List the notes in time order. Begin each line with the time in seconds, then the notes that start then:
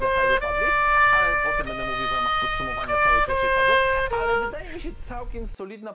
0.00 C5
0.40 D5
1.65 D#5
2.87 D5
3.28 C5
4.10 A#4